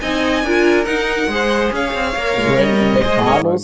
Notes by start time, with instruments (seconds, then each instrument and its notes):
0.00 cello C4, viola D#4, violin D#5 G#5
0.43 cello D4, viola F4, violin A#4
0.84 viola D#4, cello D#4, violin F#5
1.27 cello G#3, viola G#4, violin C5
1.72 cello C#4, violin C#5 F5
1.93 cello C4
2.16 cello A#3, viola A#4
2.37 cello G#3
2.57 cello G3, violin D#5
3.00 cello G#3, viola G#4, violin C5
3.24 cello A#3, violin C#5